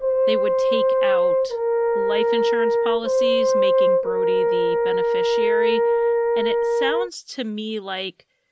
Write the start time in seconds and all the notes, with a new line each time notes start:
0.00 C5
1.49 A#4
3.04 C5
4.04 A#4